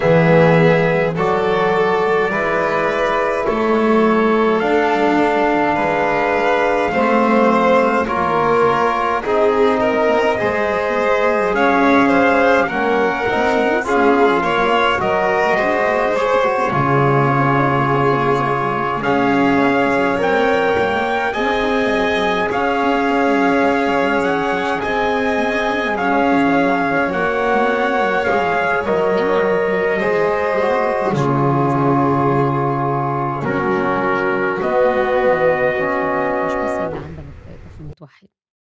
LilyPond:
<<
  \new Staff \with { instrumentName = "trumpet" } { \time 4/4 \tempo 4 = 52 e''4 d''2 cis''4 | f''2. cis''4 | dis''2 f''4 fis''4 | f''4 dis''4 cis''2~ |
cis''8 f''4 g''4 gis''4 f''8~ | f''4 fis''8 gis''4 f''4 fis''8~ | fis''8 f''8 dis''2 cis''4~ | cis''4 ais'4 dis''2 | }
  \new Staff \with { instrumentName = "violin" } { \time 4/4 gis'4 a'4 b'4 a'4~ | a'4 b'4 c''4 ais'4 | gis'8 ais'8 c''4 cis''8 c''8 ais'4 | gis'8 cis''8 ais'8 c''4 gis'4.~ |
gis'8 cis''2 dis''4 cis''8~ | cis''4. dis''4 cis''4.~ | cis''2 c''4 gis'4~ | gis'4 fis'2. | }
  \new Staff \with { instrumentName = "trombone" } { \time 4/4 b4 fis'4 e'2 | d'2 c'4 f'4 | dis'4 gis'2 cis'8 dis'8 | f'4 fis'4 gis'16 fis'16 f'4.~ |
f'8 gis'4 ais'4 gis'4.~ | gis'2.~ gis'8 fis'8~ | fis'8 gis'8 ais'4 gis'8 fis'8 f'4~ | f'4 cis'4 b4 cis'4 | }
  \new Staff \with { instrumentName = "double bass" } { \time 4/4 e4 fis4 gis4 a4 | d'4 gis4 a4 ais4 | c'4 gis4 cis'4 ais8 c'8 | cis'8 ais8 fis8 gis4 cis4.~ |
cis8 cis'4 c'8 ais8 c'4 cis'8~ | cis'4. c'4 cis'4 ais8~ | ais8 gis8 fis4 gis4 cis4~ | cis4 fis4 b2 | }
>>